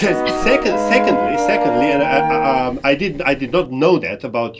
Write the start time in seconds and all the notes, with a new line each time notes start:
0.00 B3 D#4 F#4 D#5
0.35 A#3
0.69 G#3 B4 F5
1.30 A#3 D4 A#4
1.98 D#3 A#3 G5